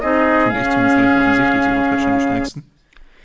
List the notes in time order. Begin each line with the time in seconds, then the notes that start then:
0.00 C4 D#4 G#4 D#5
0.49 C#4 F5
1.99 C#3